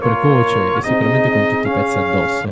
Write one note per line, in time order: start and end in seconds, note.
0.00 0.84 A#3
0.00 0.83 F4
0.00 0.82 A#4
0.00 0.83 C#5
0.83 1.67 C4
0.83 1.64 D#4
0.83 2.45 G#4
0.83 1.64 D#5
1.64 2.45 C#4
1.64 2.45 F5